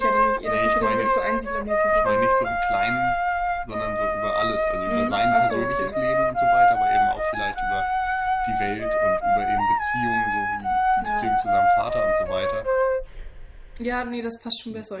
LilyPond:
\new Staff \with { instrumentName = "flute" } { \time 4/4 \tempo 4 = 147 c''4 dis''4 c''4. cis''8 | dis''4 c''4 f''2~ | f''4 dis''2.~ | dis''8 f''4 cis''4 dis''4 f''8~ |
f''8 fis''4 dis''8 gis''8 fis''4.~ | fis''4. dis''4 f''8 fis''8 ais''8 | gis''2 fis''4 gis''8 fis''8 | f''4 dis''4 cis''4 c''4 | }